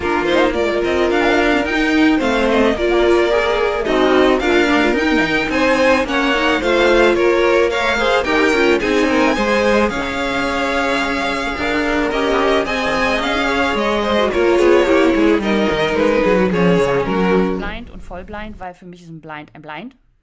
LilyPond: <<
  \new Staff \with { instrumentName = "violin" } { \time 4/4 \tempo 4 = 109 ais'8 c''8 d''8 dis''8 f''4 g''4 | f''8 dis''8 d''2 dis''4 | f''4 g''4 gis''4 fis''4 | f''4 cis''4 f''4 g''4 |
gis''2 f''2~ | f''2 dis''4 gis''4 | f''4 dis''4 cis''2 | dis''4 b'4 cis''4 ais'4 | }
  \new Staff \with { instrumentName = "violin" } { \time 4/4 f'4 ais'2. | c''4 ais'2 dis'4 | ais'2 c''4 cis''4 | c''4 ais'4 cis''8 c''8 ais'4 |
gis'8 ais'8 c''4 cis''2~ | cis''4 ais'2 dis''4~ | dis''8 cis''4 c''8 ais'8 gis'8 g'8 gis'8 | ais'4. gis'16 fis'16 gis'4 fis'4 | }
  \new Staff \with { instrumentName = "viola" } { \time 4/4 d'8 dis'8 f'2 dis'4 | c'4 f'4 gis'4 fis'4 | f'8 d'16 f'16 dis'2 cis'8 dis'8 | f'2 ais'8 gis'8 g'8 f'8 |
dis'4 gis'2.~ | gis'2 g'4 gis'4~ | gis'4.~ gis'16 fis'16 f'4 e'4 | dis'2 cis'2 | }
  \new Staff \with { instrumentName = "cello" } { \time 4/4 ais4. c'8 d'4 dis'4 | a4 ais2 c'4 | d'4 dis'4 c'4 ais4 | a4 ais2 dis'8 cis'8 |
c'4 gis4 cis'2~ | cis'4 d'4 cis'4 c'4 | cis'4 gis4 ais8 b8 ais8 gis8 | g8 dis8 gis8 fis8 f8 cis8 fis4 | }
>>